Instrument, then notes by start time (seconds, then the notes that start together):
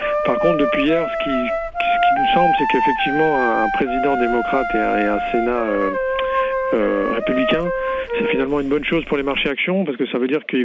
flute
0.00 D5
0.86 E5
1.73 F5
2.15 G5
2.57 A5
2.97 G5
3.85 F5
5.54 C#5
5.93 C5
6.79 C#5
7.19 D#5
7.64 C5
8.07 A#4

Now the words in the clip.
Par contre, depuis hier, ce qui ce qui nous semble, c'est qu'effectivement, un président démocrate et un, Sénat euh, euh, républicain, c'est finalement une bonne chose pour les marchés actions parce que ça veut dire qu'il